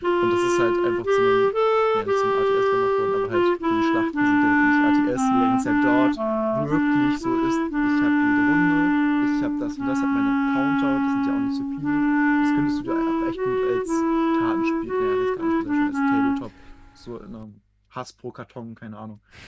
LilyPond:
\new Staff \with { instrumentName = "clarinet" } { \time 4/4 \tempo 4 = 117 f'2 g'4 a'4 | g'2~ g'8 f'8 e'4 | d'2 c'4 d'4 | a4 d'4 e'4 d'4~ |
d'2. cis'4~ | cis'2. d'4~ | d'4 e'4 fis'4 e'4~ | e'4 fis'4 e'8 d'8 cis'4 | }